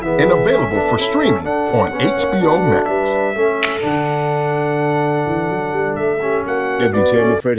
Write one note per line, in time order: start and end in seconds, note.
0.00 0.47 E3
0.00 0.49 B3
0.00 0.49 G#4
0.00 1.44 E5
0.47 0.71 A3
0.47 0.73 C#4
0.47 1.92 A4
0.73 0.96 B3
0.73 0.98 D4
0.98 1.22 C#4
0.98 1.21 E4
1.21 1.44 A3
1.21 1.43 C#4
1.43 1.91 D4
1.43 1.68 D4
1.43 2.85 F#5
1.69 1.91 C#4
1.91 2.15 B3
1.91 2.39 C#4
1.91 2.42 C#5
2.16 2.40 A#3
2.39 2.63 B3
2.39 3.34 D4
2.39 2.88 F#4
2.63 2.87 A3
2.85 3.35 G3
2.85 3.35 B4
2.85 3.80 E5
3.34 3.82 A3
3.34 3.80 C#4
3.34 6.21 A4
3.80 5.26 D3
3.80 6.19 D4
3.80 5.95 F#5
5.26 5.49 E3
5.49 5.72 F#3
5.72 5.96 G3
5.95 6.44 A3
5.95 6.43 E5
6.21 6.92 C#4
6.21 6.44 G4
6.44 6.93 A#3
6.44 7.40 F#4
6.44 6.92 F#5
6.92 7.15 B3
6.92 7.18 B3
6.92 7.40 D5
7.15 7.40 A3
7.15 7.39 C#4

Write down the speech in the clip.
and available for streaming on HBO Max. Deputy Chairman Fred